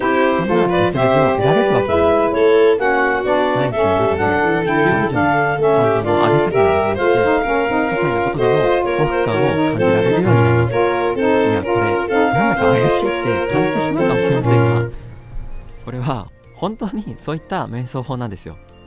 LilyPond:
<<
  \new Staff \with { instrumentName = "clarinet" } { \time 4/4 \tempo 4 = 129 c''4. d''8 e''4 d''4 | e''4 cis''4 fis''4 d''4 | e''4 fis''4 g''4 f''4 | e''4 d''4 e''4 f''4~ |
f''2 dis''4 cis''8 c''8 | cis''4 c''4 ais'4 cis''4 | c''4 ais'4 f''4. dis''8 | cis''8 c''8 cis''4 c''4 ais'4 | }
  \new Staff \with { instrumentName = "violin" } { \time 4/4 g'4 a'8 b'8 c''4 b'4~ | b'4 a'4 fis'2 | a'1~ | a'8 g'8 f'4 ais'4 c''4 |
ais'2 c''4 ais'4~ | ais'4 a'4 f'4 ais'4 | a'4 ais'4 a'8 ais'8 c''4 | ais'2 a'4 f'4 | }
  \new Staff \with { instrumentName = "saxophone" } { \time 4/4 e'4 f'4 g'2 | e'2 cis'4 d'4 | cis'4 d'4 e'4 d'4 | cis'4 d'4 g'4 f'8 dis'8 |
cis'8 dis'8 f'4 fis'8 f'4. | fis'8 dis'8 c'8 cis'16 dis'16 cis'4 f'4 | dis'4 f'4 dis'8 cis'8 c'8 f'8~ | f'4 fis'8 dis'8 c'8 cis'16 dis'16 cis'4 | }
  \new Staff \with { instrumentName = "tuba" } { \time 4/4 c'4 f4 c'4 g4 | gis4 a4 ais4 b4 | a8 g8 fis8 e8 d8 cis8 d4 | a4 ais8 a8 g4 a4 |
ais8 c'8 cis'4 a4 ais4 | dis4 f4 ais,4 ais4 | c'4 cis'4 c'8 ais8 a4 | ais4 dis4 f4 ais,4 | }
>>